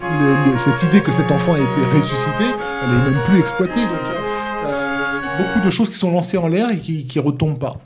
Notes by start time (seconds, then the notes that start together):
0.00 C#4 F4 G#4 C#5
0.25 C4
0.53 A#3 A#4
0.79 F#4 C5
1.03 F3 G#4 C#5
1.57 F#3 A#4 D#5
2.07 G#3 G#4 C5
2.57 C#5 F5
2.63 C#4
2.87 C4
3.12 A#3 A#4 F#5
3.40 F5
3.64 C4 D#4 G#4 D#5
3.91 A#4
4.14 G#3 G#4 C5
4.69 C#4 C#5 F5
5.20 A#3 C#4 F#5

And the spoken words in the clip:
le- le- cette idée que cet enfant a été ressuscité, elle est même plus exploitée. Donc il y a euh, beaucoup de choses qui sont lancées en l'air et qui, qui retombent pas.